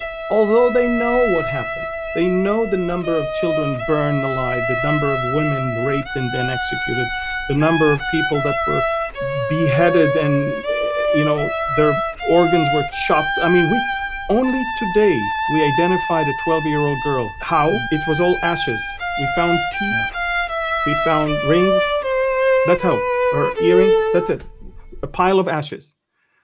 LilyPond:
\new Staff \with { instrumentName = "violin" } { \time 4/4 \tempo 4 = 79 e''1 | dis''4 e''2. | fis''2 gis''8 fis''8 e''4 | cis''2 d''4 e''4 |
f''4 g''2 a''4~ | a''2. g''4~ | g''4 f''4 g''8 f''8 e''4 | d''4 c''4 b'4 a'4 | }